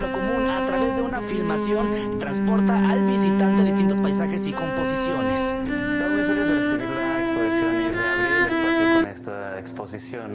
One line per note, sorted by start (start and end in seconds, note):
0.00 1.13 C4
1.13 2.26 G#3
2.26 4.51 G3
4.51 5.64 C4
5.68 6.79 D4
6.79 7.92 E4
7.93 8.49 F4
8.49 9.04 E4